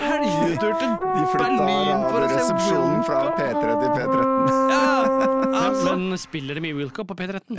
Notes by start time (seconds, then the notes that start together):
0.00 D4
0.50 E4
1.00 F#4
2.00 E4
3.50 D4
4.01 C4